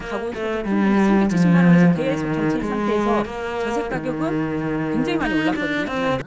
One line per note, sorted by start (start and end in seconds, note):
0.00 0.32 A#3
0.34 0.65 A3
0.65 1.30 G3
1.30 1.95 F3
1.95 2.60 D#3
2.61 3.25 G#3
3.25 3.90 A#3
3.93 5.21 D#3
5.21 5.53 D#4
5.56 5.87 D4
5.87 6.20 C4